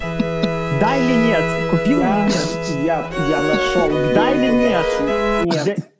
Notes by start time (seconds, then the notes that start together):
0.00 E3 G#4 B4 E5
3.11 A#3 F#4 C#5 F#5
3.90 B3 B4 D#5
4.68 A#3 G#4
5.06 G#3 E5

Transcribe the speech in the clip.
Да или нет? Купил я, или нет? Я, я нашел, где Да или нет? Нет.